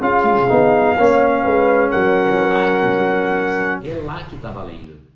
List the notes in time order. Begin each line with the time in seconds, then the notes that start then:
0.00 C#4 F4 G#4 F5
0.48 B3 D#4
0.97 A#3 C#4 C#5
1.42 G#3 B4
1.90 F#3 A#4 F#5